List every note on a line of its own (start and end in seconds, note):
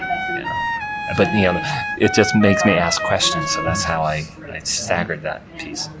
0.00 0.40 F#5
0.43 0.79 A#5
0.79 1.99 G#5
2.01 2.40 F#5
2.40 2.80 D#5
2.80 2.97 E5
2.97 3.17 D#5
3.21 4.01 C#5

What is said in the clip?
You know, but you know, it just makes me ask questions. So that's how I, I staggered that piece.